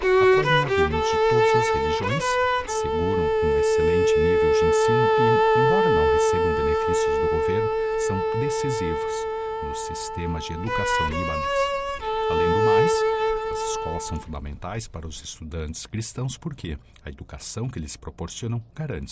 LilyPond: \new Staff \with { instrumentName = "violin" } { \time 4/4 \tempo 4 = 135 fis'4 b'8 g'8 a'2~ | a'8 b'16 cis''16 b'4 a'2~ | a'1~ | a'1~ |
a'1~ | a'1 | b'4 cis''2 a'4~ | a'1 | }